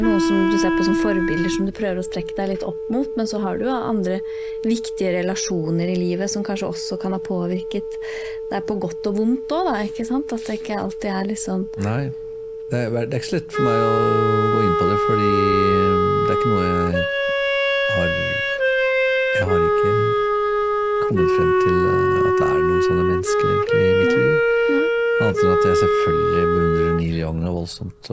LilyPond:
\new Staff \with { instrumentName = "clarinet" } { \time 4/4 \tempo 4 = 71 e'2 a'2~ | a'1~ | a'1~ | a'1 |
gis'1 | cis''2 c''4 gis'4~ | gis'4 fis'2~ fis'8 gis'8 | ais'2 gis'2 | }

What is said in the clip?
jo noen som du ser på som forbilder som du prøver å strekke deg litt opp mot, men så har du jo andre viktige relasjoner i livet som kanskje også kan ha påvirket deg på godt og vondt òg, da, ikke sant? At det ikke alltid er litt sånn Nei. Det er, det er ikke så lett for meg å gå inn på det, fordi det er ikke noe jeg har Jeg har ikke kommet frem til eh, at det er noen sånne mennesker egentlig i mitt Nei. liv. Nei. Annet enn at jeg selvfølgelig beundrer Neil Young noe voldsomt,